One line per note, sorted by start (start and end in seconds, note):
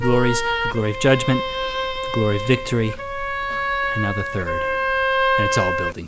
0.00 0.74 A#4
0.74 2.96 C5
2.97 4.45 C#5
4.45 5.92 C5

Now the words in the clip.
glories the glory of judgment, the glory of victory, and now the third. And it's all building